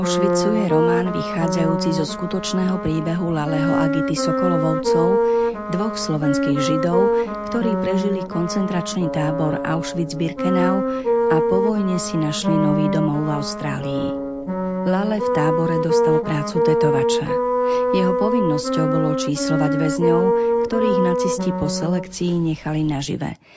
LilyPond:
\new Staff \with { instrumentName = "bassoon" } { \time 4/4 \tempo 4 = 87 f4 ais8 gis8 fis4 gis4~ | gis4 cis'4 c'4 ais4 | gis4 cis'8 c'8 ais8 gis8 fis4 | gis4 cis2 c'4 |
ais4 gis4 g4 gis4 | cis4 fis4 b4 ais8 gis8 | ais4 b2 c'4 | cis'4 ais4 b4 fis4 | }